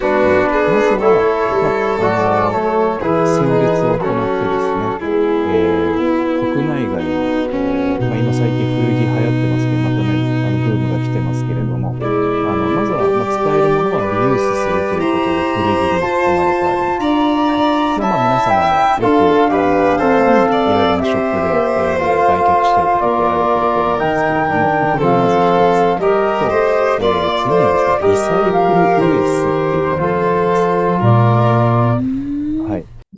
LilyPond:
<<
  \new Staff \with { instrumentName = "flute" } { \time 4/4 \tempo 4 = 60 b'4 cis''4 d''8 cis''8 b'4 | a'4 gis'4 fis'2~ | fis'1 | d''2. ais''4 |
a''4 ais''4 a''8 g''8 f''4~ | f''4 e''4 f''4 d''4 | g''4 f''4 dis''4 d''4 | dis''8 f''8 c''2 d''4 | }
  \new Staff \with { instrumentName = "violin" } { \time 4/4 fis'8 gis'8 a'2 gis'4 | fis'4 e'2 dis'8 cis'8 | dis'1 | e'4 g'4 b'4 c''4~ |
c''4 d''4 e''4 a'8 b'8 | c''8 d''8 c''2 ais'4~ | ais'4 a'4 ais'8 c''8 d''8 c''8 | ais'2 a'4 ais'4 | }
  \new Staff \with { instrumentName = "trombone" } { \time 4/4 d'4 e'4 fis'8 a8 e'8 dis'8 | cis'4 b2.~ | b1~ | b2 g'2 |
f'2 e'4 f'8 g'8 | a'4 g'4 f'2 | dis'8 d'8 c'4 g'4 f'4 | g'2 f'2 | }
  \new Staff \with { instrumentName = "tuba" } { \time 4/4 b4 a8 g8 fis4 e4 | fis4 gis8 a8 b2 | b,1 | gis4 g2 e'4 |
f'4 d'4 cis'4 d'4 | c'4. ais8 a4 ais4 | dis4 f4 g8 a8 ais8 a8 | g8 f8 dis4 f4 ais,4 | }
>>